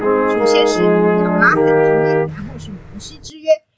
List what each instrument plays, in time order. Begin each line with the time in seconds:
0.00 tuba G#3, trombone C4, horn D#4, trumpet G#4
0.37 trombone A#3
0.75 tuba F3, trombone G#3
1.14 horn D4
1.48 tuba D#3, trombone A#3, horn D#4
1.54 trumpet G4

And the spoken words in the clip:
首先是亚伯拉罕之约，然后是摩西之约，